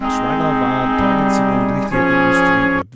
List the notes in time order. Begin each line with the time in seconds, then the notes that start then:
0.00 G#3 C4 D#4 G#4
0.98 G3
1.89 F3 C#4 G#4 C#5